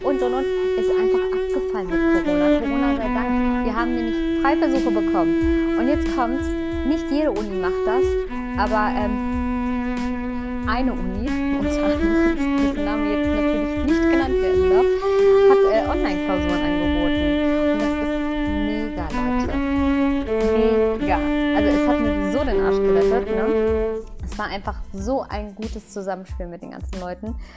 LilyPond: \new Staff \with { instrumentName = "viola" } { \time 4/4 \tempo 4 = 80 fis'2~ fis'8 e'8 d'8 cis'8 | b4 e'2.~ | e'2 fis'4 b4~ | b2. cis'8 d'8 |
e'8 cis'8 d'4. e'8 fis'4 | g'4 d'2.~ | d'4. b8 cis'4 a4 | d'2 g4 a4 | }